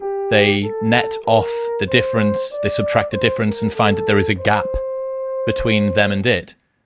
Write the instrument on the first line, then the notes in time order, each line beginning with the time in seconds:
horn
0.00 G4
0.61 A4
1.24 A#4
1.87 C5
2.51 D5
3.11 C5
3.46 A#4
3.73 A4
4.36 C5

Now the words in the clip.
they net off the difference, they subtract the difference and find that there is a gap between them and it,